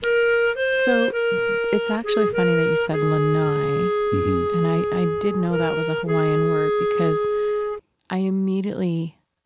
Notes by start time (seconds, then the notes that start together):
0.02 A#4
0.55 C5
1.12 A#4
2.03 G#4
2.32 A#4
2.90 G#4
5.50 A#4
6.06 G#4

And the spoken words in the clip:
So it's actually funny that you said lanai, hmm and I, I did know that was a Hawaiian word because I immediately